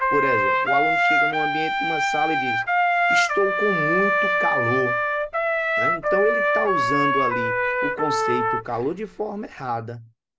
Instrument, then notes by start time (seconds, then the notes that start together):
trumpet
0.00 C5
0.65 F5
1.32 G5
2.66 F5
3.29 D5
5.33 E5
6.03 D5
6.66 C#5
7.30 B4
7.98 A4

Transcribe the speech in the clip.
Por exemplo, o aluno chega num ambiente, numa sala e diz: estou com muito calor. Né? Então, ele está usando ali o conceito calor de forma errada.